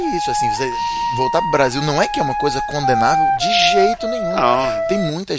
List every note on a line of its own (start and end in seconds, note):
0.00 0.56 G#5
0.56 1.69 A#5
1.70 2.82 G#5
2.82 3.39 G5
3.39 3.95 F5
3.98 5.10 E5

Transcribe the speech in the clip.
isso, assim, você voltar pro Brasil não é que é uma coisa condenável de jeito nenhum. Não. Tem muita